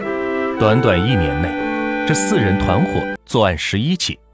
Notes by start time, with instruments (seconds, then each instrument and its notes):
0.00 double bass C4, clarinet E4 G4, trumpet E5
0.56 clarinet A4, trumpet F#5
1.05 double bass B3, clarinet D4 B4, trumpet G5
1.60 double bass A3
2.12 double bass G3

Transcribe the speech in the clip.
短短一年内，这四人团伙作案十一起，